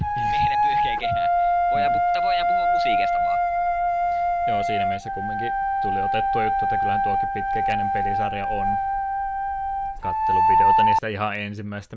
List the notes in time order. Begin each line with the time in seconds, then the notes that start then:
0.00 G#5
1.01 F5
4.98 G5
10.02 A5